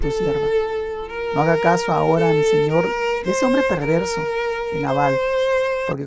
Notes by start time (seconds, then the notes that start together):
0.01 A4
1.08 A#4
2.16 A4
2.69 A#4
3.25 C5
3.80 A#4
4.86 C5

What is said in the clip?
tu sierva. No haga caso ahora, mi Señor, de ese hombre perverso, de Nabal, porque